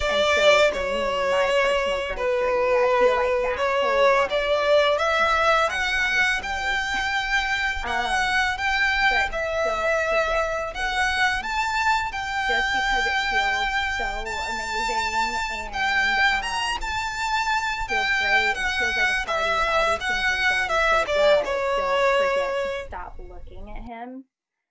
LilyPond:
\new Staff \with { instrumentName = "violin" } { \time 4/4 \tempo 4 = 84 d''4 cis''2 b'4~ | b'4 cis''4 d''4 e''4 | fis''4 g''2 fis''4 | g''4 e''2 fis''4 |
a''4 g''2. | a''2 g''4 ais''8 a''8~ | a''4 g''4 fis''4 e''4 | fis''4 e''8 d''8 cis''2 | }